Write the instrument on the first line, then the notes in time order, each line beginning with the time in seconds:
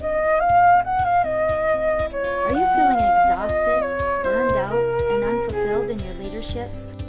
flute
0.00 D#5
0.40 F5
0.84 F#5
1.04 F5
1.24 D#5
2.11 C#5
2.54 F#5
2.94 F5
3.39 D#5
3.81 C#5
4.23 C5
4.69 A#4
5.51 G#4